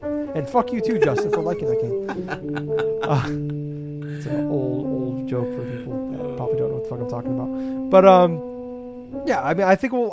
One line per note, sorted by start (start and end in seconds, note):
0.01 0.26 D4
0.26 0.52 C#4
0.53 0.78 B3
0.78 1.04 A3
1.05 1.59 G#3
1.60 1.87 A3
1.87 2.14 G3
2.15 2.41 F#3
2.41 2.67 D3
2.67 3.20 A3
3.20 4.28 D3
4.28 4.82 D4
4.82 5.35 C4
5.35 5.89 B3
5.90 6.16 C4
6.17 6.42 B3
6.42 6.96 A3
6.96 7.22 B3
7.23 8.04 C4
8.04 9.11 B3
9.12 9.66 C#4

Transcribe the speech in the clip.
and fuck you too, Justin, for liking that game. Uh, it's an old old joke for people that probably don't know what the fuck I'm talking about. But um, yeah, I mean, I think we'll.